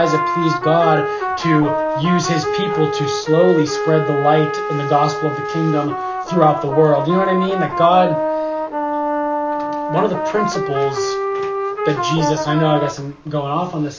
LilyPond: \new Staff \with { instrumentName = "trombone" } { \time 4/4 \tempo 4 = 148 f'4. fis'8 gis'4 fis'8 f'8 | dis'4 f'8 fis'8 gis'2 | ais'4 gis'2.~ | gis'2~ gis'8 fis'4 e'8~ |
e'8 dis'4 f'4 fis'8 f'8 dis'8~ | dis'4. d'2~ d'8~ | d'4 dis'8 f'8 g'8 gis'8 g'4~ | g'4 gis'8 f'8 d'8 dis'16 f'16 e'4 | }